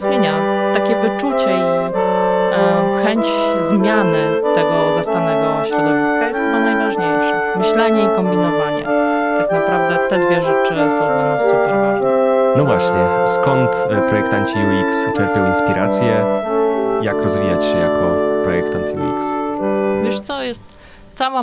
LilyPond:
<<
  \new Staff \with { instrumentName = "clarinet" } { \time 4/4 \tempo 4 = 95 d''2 e''4 d''4~ | d''4 e''4 c''4 d''4 | e''4 fis''4 g''4 fis''4 | e''4 d''4 f''4 g''4 |
a''8 g''8 f''2 e''4 | f''2 g''4 a''4 | f''4 e''2 d''4~ | d''2 a'4 b'4 | }
  \new Staff \with { instrumentName = "horn" } { \time 4/4 b'2 c''2~ | c''4 b'4 a'4. gis'8 | a'1~ | a'2 d''4. c''8~ |
c''4 d''2 c''4~ | c''2~ c''8 ais'8 a'4~ | a'4 b'4 a'8 g'8 fis'4~ | fis'2. g'4 | }
  \new Staff \with { instrumentName = "saxophone" } { \time 4/4 g'2. a'4 | g'4 e'2 d'4 | cis'4 d'4 e'4 d'4~ | d'8 cis'8 d'4 a'4 g'4 |
f'8 g'8 a'4 g'2 | a'2 e'2 | d'2 cis'4 a4~ | a2 d'2 | }
  \new Staff \with { instrumentName = "bassoon" } { \time 4/4 g2 c'4 fis4 | g4 gis4 a4 b4 | a4 d'4 cis'4 d'4 | a4 d4 d'4 e'4 |
f'8 e'8 d'8 c'8 ais8 g8 c'4 | f2 c'4 cis'4 | d'4 g4 a4 d4~ | d2. g4 | }
>>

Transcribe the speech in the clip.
zmienia. Takie wyczucie i chęć zmiany tego zastanego środowiska jest chyba najważniejsze. Myślenie i kombinowanie. Tak naprawdę te dwie rzeczy są dla nas super ważne. No właśnie, skąd e, projektanci UX czerpią inspirację? Jak rozwijać się jako projektant UX? Wiesz co, jest cała